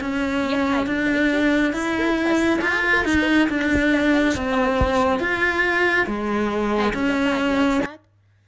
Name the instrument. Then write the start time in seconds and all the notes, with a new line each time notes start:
cello
0.00 C#4
0.86 D4
1.72 E4
2.61 F4
3.04 D#4
3.49 D4
4.35 C4
5.19 F4
6.06 G#3
6.93 C#4